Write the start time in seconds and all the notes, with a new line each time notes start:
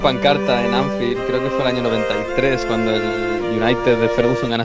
0.00 G3 G4 B4 D5
1.13 C4 C5 D#5
1.71 A#3
2.24 A3 F4 F5
3.39 A#3 A#4 D5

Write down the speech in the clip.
pancarta en Anfield, creo que fue el año 93, cuando el United de Ferguson gana